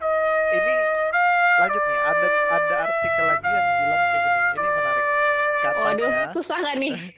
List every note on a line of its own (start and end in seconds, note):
0.00 1.12 D#5
1.12 1.68 F5
1.68 2.83 D5
2.83 3.41 E5
3.43 4.56 F5
4.56 5.99 D5
6.00 6.25 D#5